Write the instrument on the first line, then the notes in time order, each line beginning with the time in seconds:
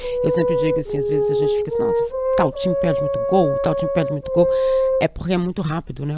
horn
0.00 B4
0.85 G#4
1.67 A#4
2.09 C5
2.52 C#5
4.22 C5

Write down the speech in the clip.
eu sempre digo assim, às vezes a gente fica assim, nossa, tal time perde muito gol, tal time perde muito gol. É porque é muito rápido, né?